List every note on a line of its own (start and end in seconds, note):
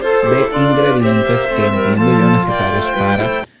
0.00 0.25 F4
0.00 0.75 A4
0.00 0.24 A4
0.00 0.49 C5
0.24 0.51 E4
0.24 0.48 G4
0.51 0.99 D4
0.51 0.99 F4
0.51 1.00 D5
0.77 1.02 B4
0.99 1.25 C4
0.99 1.48 G4
0.99 1.73 C5
0.99 1.96 E5
1.25 1.48 A#3
1.48 1.73 A3
1.48 1.97 C4
1.73 1.98 G3
1.73 1.98 A#4
1.96 2.46 F3
1.96 3.17 F4
1.96 2.47 A4
1.96 2.45 A5
2.47 2.69 A#3
2.47 2.84 D5
2.47 3.44 G5
2.69 2.93 A3
2.84 2.94 C5
2.94 3.19 G3
2.94 3.18 B4
3.17 3.44 A3
3.17 3.41 E4
3.17 3.43 C5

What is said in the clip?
de ingredientes que entiendo yo necesarios para